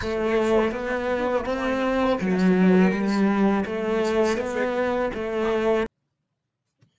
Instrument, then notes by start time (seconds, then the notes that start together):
cello
0.01 A3
0.71 B3
1.45 C4
2.21 F#3
2.91 G3
3.65 A3
4.37 B3
5.14 A3